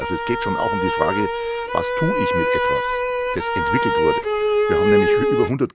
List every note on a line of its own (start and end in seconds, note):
0.00 1.67 A#4
1.67 3.36 B4
3.38 4.23 A#4
4.23 5.50 G#4